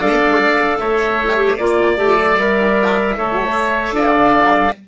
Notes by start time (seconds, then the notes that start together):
0.00 D4 A4 D5 F5
0.78 A3 C#5 E5
1.36 G4
1.56 A#3 F4 D5
1.97 A3 G4
2.20 A4
2.37 G3 A#4 E5
3.16 A3 A4 C#5
3.91 D4 D5 F5